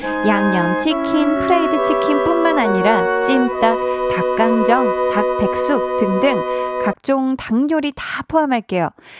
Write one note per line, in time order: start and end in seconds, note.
0.00 0.85 G#3
0.00 0.86 D#4
0.00 0.87 C5
0.00 0.87 G#5
0.85 1.72 C#4
0.85 1.29 E4
0.85 3.44 C#5
0.85 2.62 E5
1.31 1.74 F#4
1.74 2.59 B3
1.74 2.61 G4
2.59 3.46 A#3
2.59 6.93 F#4
2.59 3.49 F#5
3.44 6.93 B3
3.44 6.92 B4
3.51 6.93 D#5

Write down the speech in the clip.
양념 치킨, 프라이드 치킨뿐만 아니라 찜닭, 닭강정, 닭백숙 등등 각종 닭 요리 다 포함할게요.